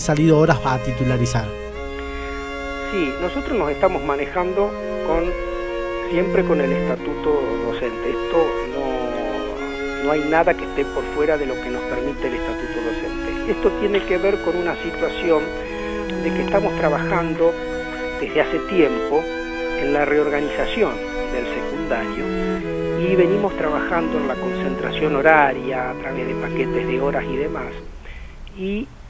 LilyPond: <<
  \new Staff \with { instrumentName = "violin" } { \time 4/4 \tempo 4 = 69 dis''2 f''2~ | f''4 dis''4 cis''4 c''4 | ais'4 cis''4 dis''4 f''4 | fis''2 gis''2 |
fis''2 gis''2 | fis''4 e''4 g''4 fis''4~ | fis''4 e''4 b'4 cis''4~ | cis''4 b'2. | }
  \new Staff \with { instrumentName = "violin" } { \time 4/4 c''2 cis''2~ | cis''4 c''4. ais'4 a'8 | f'4 ais'4. gis'4. | fis'4 b'2 cis''4~ |
cis''4 b'2.~ | b'4 g'8 a'8 b'4 c''4 | b'4. a'8 gis'8 fis'8 e'4 | fis'2 e'2 | }
  \new Staff \with { instrumentName = "viola" } { \time 4/4 gis'1~ | gis'4. fis'8 f'4.~ f'16 dis'16 | cis'4 f'4 dis'4 cis'4~ | cis'4 dis'4 e'2~ |
e'4 dis'4 e'2 | dis'4 e'2. | d'4 e'4. d'8 cis'8 b8 | a2 gis8 fis8 gis4 | }
  \new Staff \with { instrumentName = "cello" } { \time 4/4 gis2 cis'2 | cis4 gis4 ais4 f4 | ais,4 ais4 c'4 cis'4 | ais4 b4 e'8 dis'8 cis'8 b8 |
a2 gis8 fis8 e4 | b4 c'4 b4 a4 | b8 a8 gis8 fis8 e4 a8 gis8 | fis8 e8 d4 e2 | }
>>